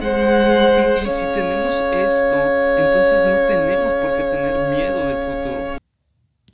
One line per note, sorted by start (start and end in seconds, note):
0.00 1.05 G#3
0.00 5.78 G#4
0.00 1.04 C5
0.00 1.06 F#5
1.04 5.78 C#4
1.04 5.78 C#5
1.04 5.78 F5